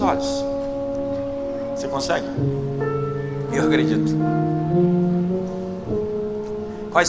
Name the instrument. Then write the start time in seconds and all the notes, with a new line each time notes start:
tuba
0.00 C#4
2.36 C#3
3.55 D#3
4.70 F3
5.27 F#3
5.89 G#3